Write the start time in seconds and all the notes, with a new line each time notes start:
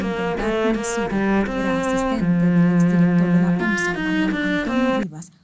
0.00 A#3
0.40 A3
0.74 A#3
1.10 G3
1.46 C4
2.19 F3
3.60 F4
3.94 D#4
4.31 D4
4.67 C4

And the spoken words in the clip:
intentar un asilo. Era asistente del exdirector de la OMSA, Manuel Antonio Rivas,